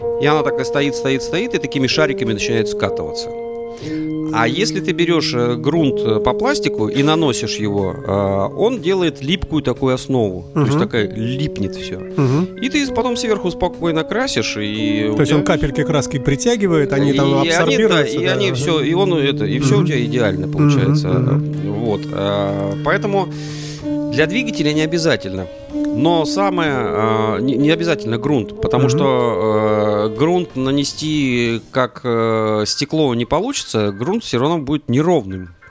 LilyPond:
\new Staff \with { instrumentName = "tuba" } { \time 4/4 \tempo 4 = 63 ais2 g8 gis8 ais4 | dis2 gis2 | cis2.~ cis8 fis8~ | fis4. b4 cis'4 d'8~ |
d'8 b4 g4 a4 d8~ | d1~ | d4 d'4 cis'4 d'4 | gis2 a2 | }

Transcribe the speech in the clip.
И она такая стоит, стоит, стоит, и такими шариками начинает скатываться. А если ты берешь э, грунт э, по пластику и наносишь его, э, он делает липкую такую основу. То есть такая липнет все. Мгм. И ты потом сверху спокойно красишь, и... у То есть тебя- он капельки краски притягивает, они и там они, да, абсорбируются. и да, они ага. все, и он это, и все у Мгм. тебя идеально получается. мгм. Вот. Поэтому для двигателя не обязательно. Но самое а, не, не обязательно грунт, потому Мгм. что э, грунт нанести как э, стекло не получится, грунт все равно будет неровным.